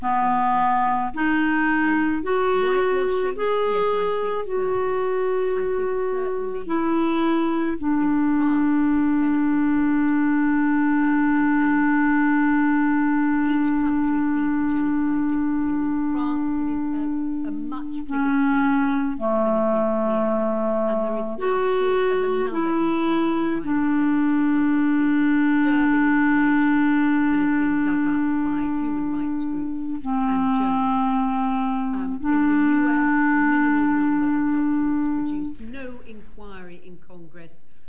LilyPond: \new Staff \with { instrumentName = "clarinet" } { \time 4/4 \tempo 4 = 54 b4 dis'4 fis'4 gis'4 | fis'2 e'4 d'4~ | d'1~ | d'1~ |
d'16 cis'4 a2 fis'8.~ | fis'16 e'4 d'2~ d'8.~ | d'2. c'4~ | c'4 d'2. | }